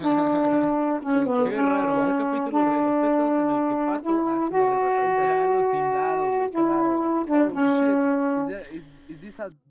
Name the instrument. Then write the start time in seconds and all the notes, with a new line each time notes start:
saxophone
0.00 D4
1.01 C#4
1.25 B3
1.53 C#4
2.50 D4
4.01 E4
4.50 F#4
6.50 E4
7.25 D4
7.52 C#4